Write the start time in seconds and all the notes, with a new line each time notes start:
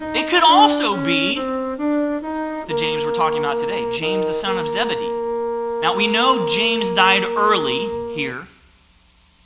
0.00 D#4
0.47 D4
0.90 C#4
1.34 C4
1.78 D4
2.22 D#4
2.68 A#3
3.99 D#3
4.44 A#3